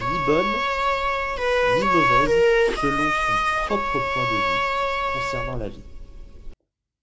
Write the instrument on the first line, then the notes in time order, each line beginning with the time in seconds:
viola
0.00 C#5
1.37 B4
1.82 C#5
2.26 A#4
2.76 D#5
3.69 C#5